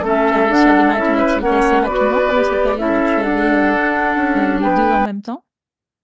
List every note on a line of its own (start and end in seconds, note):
0.00 0.46 A3
0.00 0.49 C#4
0.00 1.17 A4
0.07 0.52 E5
0.48 0.94 D4
0.48 0.95 D4
0.48 0.93 F#5
0.93 1.41 C#4
0.93 1.41 E4
0.93 1.39 E5
1.17 1.40 B4
1.40 1.86 A#3
1.40 1.87 C#4
1.40 1.82 C#5
1.40 1.86 F#5
1.82 2.78 B3
1.82 2.33 F#4
1.82 2.74 B4
1.82 2.77 D5
2.34 2.77 G4
2.77 3.24 C#4
2.77 3.22 E4
2.77 4.63 A4
2.77 3.22 E5
3.22 4.15 D4
3.22 5.06 D4
3.22 4.60 F#5
4.15 4.61 C#4
4.60 5.06 B3
4.60 5.06 B4
4.60 5.06 G5